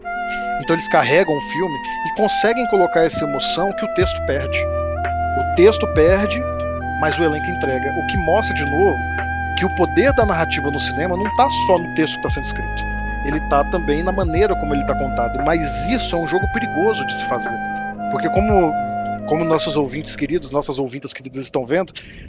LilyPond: \new Staff \with { instrumentName = "flute" } { \time 4/4 \tempo 4 = 97 f''4 a''4 ais''4 a''8 g''8 | f''4 e''8 f''16 g''16 e''4 d''4 | f''4 d''2 g''4~ | g''1~ |
g''2 ais''4 gis''4~ | gis''2. f''4~ | f''2 g''2~ | g''4 f''2 dis''4 | }